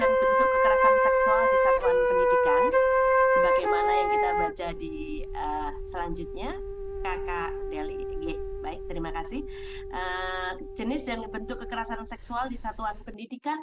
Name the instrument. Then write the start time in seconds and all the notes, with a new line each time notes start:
flute
0.00 C5
1.82 B4
2.71 C5
3.62 G#4
4.51 G4